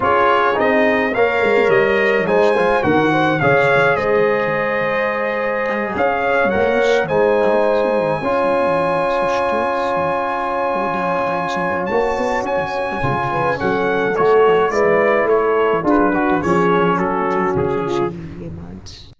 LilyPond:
<<
  \new Staff \with { instrumentName = "trumpet" } { \time 4/4 \tempo 4 = 106 cis''4 dis''4 f''4 dis''4 | gis''4 fis''4 f''4 dis''4~ | dis''2~ dis''8 f''4 fis''8~ | fis''8 gis''2.~ gis''8~ |
gis''1~ | gis''4 a''4 gis''2 | fis''4 cis''4 d''4 cis''4 | b'4 cis''4 a'4 gis'4 | }
  \new Staff \with { instrumentName = "horn" } { \time 4/4 gis'2 cis''2 | c''4 ais'8 c''8 cis''4 c''4~ | c''2~ c''8 cis''4.~ | cis''8 c''2 cis''4.~ |
cis''1~ | cis''2.~ cis''8 b'8 | a'2 b'4 a'4 | gis'8 fis'8 gis'4 fis'4. f'8 | }
  \new Staff \with { instrumentName = "trombone" } { \time 4/4 f'4 dis'4 ais'2 | dis'8 f'8 fis'4 gis'2~ | gis'2.~ gis'8 ais'8~ | ais'8 dis'2 f'4.~ |
f'1~ | f'4 fis'2 f'4 | cis'4 fis'4 e'2 | f'8 fis'8 cis'2. | }
  \new Staff \with { instrumentName = "tuba" } { \time 4/4 cis'4 c'4 ais8 gis8 g4 | gis4 dis4 cis4 gis4~ | gis2~ gis8 cis'4 ais8~ | ais8 gis2 cis'4.~ |
cis'1~ | cis'4 ais8 b8 cis'4 cis4 | fis4 a4 gis4 a4 | d'4 f4 fis4 cis4 | }
>>